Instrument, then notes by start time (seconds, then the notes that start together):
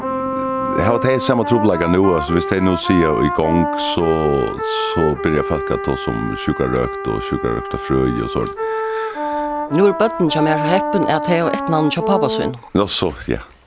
trombone
0.00 C4
1.41 D4
1.71 E4
2.02 F4
2.28 G4
2.56 E4
2.83 F4
3.42 D4
3.99 G4
4.57 A4
5.15 G4
8.56 A4
9.13 D4
9.69 E4
10.28 D4
11.40 C#4
11.96 A3